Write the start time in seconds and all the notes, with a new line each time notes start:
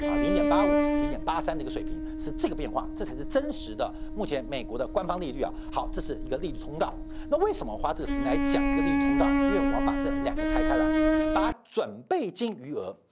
0.00 D4
1.12 D#4
8.06 C#4
10.36 D#4